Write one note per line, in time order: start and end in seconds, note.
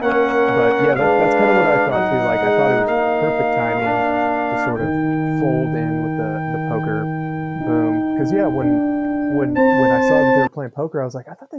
0.00 0.95 A#3
0.00 0.97 C#4
0.00 0.97 A#4
0.00 0.95 F#5
0.95 1.93 G#3
0.95 1.90 D4
0.95 1.92 B4
0.95 1.90 F5
1.90 2.39 F#3
1.90 3.81 D#4
1.90 9.54 A#4
1.90 2.86 F#5
2.39 2.86 G#3
2.86 4.76 A#3
2.86 4.74 F5
3.84 4.78 D4
4.74 7.59 D#3
4.74 10.47 D#4
4.74 9.50 G5
7.59 8.55 D#4
8.61 9.55 D4
9.54 10.47 C4
9.54 10.47 C5
9.54 10.47 A5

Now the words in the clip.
but yeah, that's that's kind of what I thought too. Like I thought it was perfect timing to sort of fold in with the the poker boom. Because yeah, when when when I saw that they were playing poker, I was like, I thought they